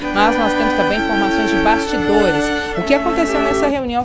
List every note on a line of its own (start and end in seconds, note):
0.00 0.94 B3
0.00 0.93 D4
0.00 0.92 B4
0.00 1.86 G5
0.93 1.87 C#4
0.93 1.87 E4
0.93 3.24 A4
1.86 2.77 D4
1.86 2.79 D4
1.86 2.74 F#5
2.74 3.70 A3
2.74 3.66 E5
2.82 3.71 C#4
3.27 3.71 G4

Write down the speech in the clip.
mas nós temos também informações de bastidores. O que aconteceu nessa reunião